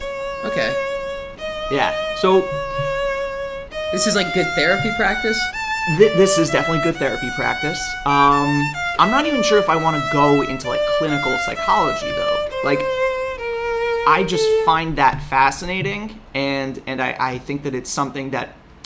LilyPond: \new Staff \with { instrumentName = "violin" } { \time 4/4 \tempo 4 = 130 cis''2. dis''4~ | dis''4 cis''2. | dis''4 f''2 fis''4 | a''4 d''4 e''4 fis''4~ |
fis''4. g''8 a''4 f''8 e''8 | d''4 e''2 d''4 | f''4 e''4 d''4 c''4~ | c''4 ais'2 a'4 | }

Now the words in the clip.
Okay. Yeah. So This is like good therapy practice. Th- this is definitely good therapy practice. Um, I'm not even sure if I want to go into like clinical psychology though. Like, I just find that fascinating, and and I, I think that it's something that